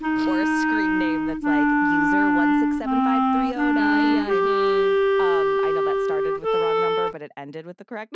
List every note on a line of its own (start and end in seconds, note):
0.00 1.40 D#4
1.40 2.81 D4
2.81 3.53 C4
3.54 4.26 D4
4.26 6.40 G4
6.41 7.12 A4